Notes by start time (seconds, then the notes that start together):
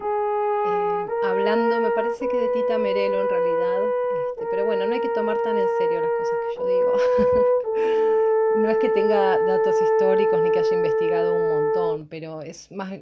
0.00 G#4
1.08 A#4
2.20 B4
4.37 A#4
6.57 B4
7.64 A4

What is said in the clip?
Eh, hablando, me parece que de Tita Merelo en realidad, este, pero bueno, no hay que tomar tan en serio las cosas que yo digo. no es que tenga datos históricos ni que haya investigado un montón, pero es más,